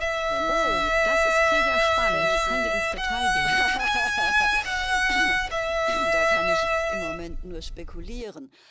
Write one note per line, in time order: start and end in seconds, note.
0.00 2.96 E5
2.97 3.79 F#5
3.79 4.63 G#5
4.64 5.49 F#5
5.50 7.19 E5